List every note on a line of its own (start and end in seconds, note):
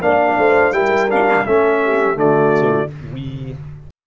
0.00 0.36 A#3
0.00 0.72 D4
0.00 0.38 D5
0.00 0.73 F5
0.37 0.72 A3
0.37 0.74 C5
0.72 1.44 G3
0.72 1.08 E4
0.72 1.45 A#4
0.72 1.09 G5
1.09 1.45 D4
1.09 1.45 F5
1.45 2.15 A3
1.45 2.15 C#4
1.45 1.81 A4
1.45 2.18 E5
1.83 2.18 G4
2.15 2.87 D3
2.15 2.87 A3
2.15 2.90 F#4
2.15 2.91 D5